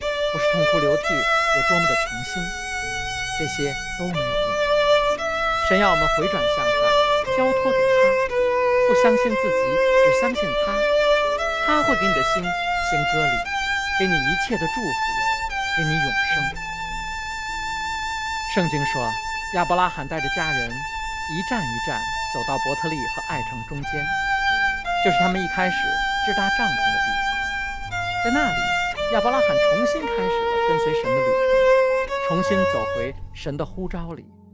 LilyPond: \new Staff \with { instrumentName = "violin" } { \time 4/4 \tempo 4 = 58 d''4 e''4 fis''2 | d''4 e''4 d''4 c''4 | b'4 c''4 d''4 e''4 | f''4 g''4 a''4 g''4 |
a''2.~ a''8 g''8 | a''2. g''4 | f''8 g''2~ g''8 f''4 | d''4 ais'4 c''4 cis''4 | }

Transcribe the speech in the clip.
不是痛哭流涕有多么的诚心。这些都没有用。神要我们回转向他，交托给他，不相信自己，只相信他，他会给你的心行割礼，给你一切的祝福，给你永生。圣经说，亚伯拉罕带着家人一站一站走到伯特利和爱城中间，就是他们一开始支搭帐篷的地方。在那里，亚伯拉罕重新开始了跟随神的旅程。重新走回神的呼召里，